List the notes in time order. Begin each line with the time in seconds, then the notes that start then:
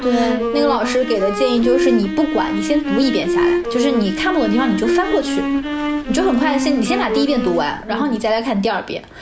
0.00 B3
0.39 A#3
0.79 B3
1.01 D#4
1.18 G#4
1.62 F4
2.04 D#4
2.84 C#4
3.02 D#4
3.24 F4
3.63 A#3
4.05 D#4
4.84 F4
5.02 D#4
5.21 C#4
5.62 D4
6.04 C4
6.85 B3
7.06 A3
7.26 B3